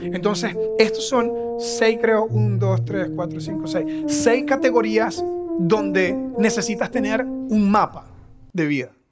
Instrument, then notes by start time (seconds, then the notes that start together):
tuba
0.00 F3
0.52 A3
1.13 A#3
2.29 A#2
2.86 D#3
3.46 D#4
4.02 D4
4.57 E4
5.16 F4
5.45 E4
5.75 D4
6.06 C4
6.33 A#3
6.93 C4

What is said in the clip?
Entonces, estos son seis, creo, un, dos, tres, cuatro, cinco, seis, seis categorías donde necesitas tener un mapa de vida.